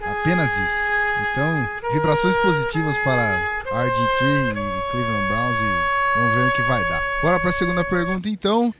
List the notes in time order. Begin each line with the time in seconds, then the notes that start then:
0.00 G#4
1.82 A#4
2.73 G#4
3.65 C5
4.54 C#5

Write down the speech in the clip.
Apenas isso. Então, vibrações positivas para RG3 e Cleveland Browns e vamos ver o que vai dar. Bora para a segunda pergunta então.